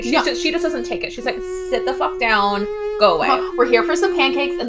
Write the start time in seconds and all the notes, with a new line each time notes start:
0.00 F4
1.18 F#4
2.33 G#4
3.21 F#4
3.50 F4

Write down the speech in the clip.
She's No. just she just doesn't take it. She's like, "Sit the fuck down, go away." We're here for some pancakes and